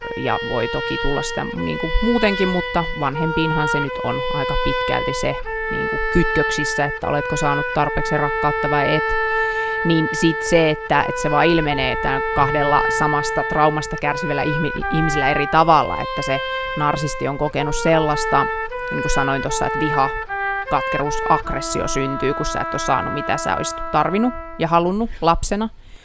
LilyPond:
\new Staff \with { instrumentName = "oboe" } { \time 4/4 \tempo 4 = 77 ais'2 b'2 | ais'4 b'2 a'4~ | a'4 b'4 a'2~ | a'2 b'4 a'4~ |
a'2 b'4 g'4 | c''2~ c''8 ais'8 a'4 | b'4 a'4 g'8 c''8 a'8 e'8~ | e'1 | }